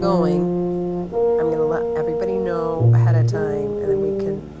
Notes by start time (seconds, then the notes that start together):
0.00 F3
1.12 A#3
2.78 A#2
3.31 G#3
3.83 G3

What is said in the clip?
going, I'm going to let everybody know ahead of time and then we can,